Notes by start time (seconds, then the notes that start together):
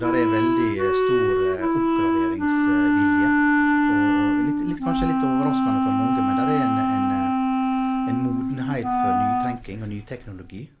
0.00 E4
0.75 F#4
1.58 E4
2.37 D4
4.78 C4
8.79 B3